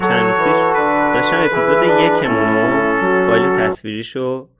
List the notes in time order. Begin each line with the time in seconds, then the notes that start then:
0.00 F#3 F#4 A4 C#5
0.37 E3
0.74 D3 B4
1.50 E3 E4 G#4
1.86 D4
2.24 A2 C#4 E4 A4
3.00 F#3 F#4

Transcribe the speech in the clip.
چند روز پیش داشتم اپیزود یکمونو فایل تصویریشو